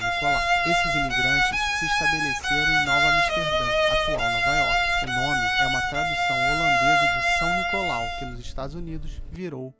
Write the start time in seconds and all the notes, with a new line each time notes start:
0.00 F5
1.09 F#5
1.52 G#5
2.43 F#5
2.86 F5
3.28 D#5
4.18 F5
5.06 F#5
5.93 F5